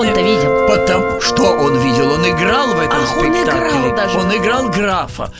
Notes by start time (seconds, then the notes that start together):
0.00 A3 C4 C5 F5
1.20 A#3 F4 A#4 D5